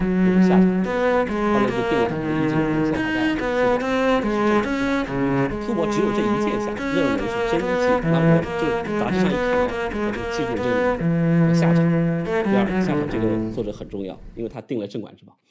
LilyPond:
\new Staff \with { instrumentName = "cello" } { \time 4/4 \tempo 4 = 142 fis2 b4 gis4 | ais4 dis2 dis'4 | b4 c'4 gis4 cis'4 | cis4 gis2. |
cis'4 ais4 b4 e4 | ais4 gis8 fis8 b4 ais8 gis8 | ais4 b4 e2~ | e4 a8 g8 fis8 d8 a,4 | }